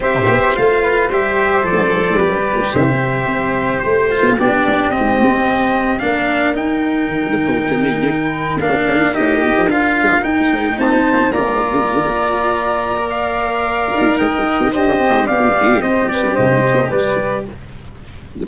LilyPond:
<<
  \new Staff \with { instrumentName = "trumpet" } { \time 4/4 \tempo 4 = 110 e''4 f''4 e''4 d''4~ | d''4 e''2 c''4 | d''4 dis''2 f''4 | g''2.~ g''8. f''16~ |
f''8. dis''4 f''4 g''4 a''16~ | a''8. ais''2.~ ais''16 | f''2 g''4 dis''4 | f''4 dis''8 d''8 dis''4 d''4 | }
  \new Staff \with { instrumentName = "flute" } { \time 4/4 c''4. b'8 c''2 | b'4 c''2. | g'2. ais'4~ | ais'1~ |
ais'2.~ ais'8. c''16~ | c''8. d''2.~ d''16~ | d''2 dis''4 g'4 | d''4 c''8 b'8 c''4 b'4 | }
  \new Staff \with { instrumentName = "cello" } { \time 4/4 g'4 f'4 g'4 a'4 | g'2.~ g'8 f'8 | d'4 c'2 d'4 | dis'2.~ dis'8. d'16~ |
d'8. g'4 f'4 dis'4~ dis'16~ | dis'8. f'2. ais'16~ | ais'2. c''4 | g'1 | }
  \new Staff \with { instrumentName = "tuba" } { \time 4/4 c'8 b8 a4 g4 f4 | g4 c4 c'4 a4 | b4 c'2 ais4 | dis'4 dis2~ dis8. ais16~ |
ais8. dis'4 d'4 dis'4 c'16~ | c'8. ais2.~ ais16~ | ais4. dis'4. d'8 c'8 | b4 c'4 c4 g4 | }
>>